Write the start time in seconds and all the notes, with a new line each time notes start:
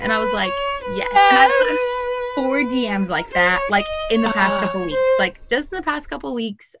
0.00 B4
0.41 C#5
0.81 B4
3.08 A#4
3.31 C5
3.51 C#5
3.72 D#5
4.13 C#5
4.90 C5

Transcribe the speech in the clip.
And I was like, yes. yes. four DMs like that, like in the past uh. couple weeks. Like just in the past couple weeks.